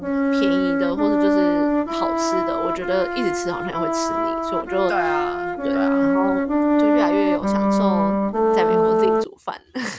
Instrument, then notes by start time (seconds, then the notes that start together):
bassoon
0.00 C#4
0.96 D4
1.86 E4
2.80 F4
3.71 E4
4.66 F4
5.57 C#4
6.47 D4
7.41 G3
8.32 A3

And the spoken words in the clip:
便宜的，或者就是好吃的，我觉得一直吃好像也会吃腻，所以我就对啊，对啊，然后就越来越有享受在美国自己煮饭。